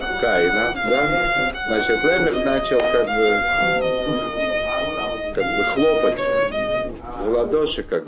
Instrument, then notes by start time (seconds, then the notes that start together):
violin
0.00 F#5
0.75 F5
1.54 F#5
2.33 D#5
3.07 F5
3.80 D#5
5.39 F5
5.76 D#5
6.16 C#5
6.51 D#5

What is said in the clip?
Каина, да, значит, Лемех начал как бы как бы хлопать в ладоши как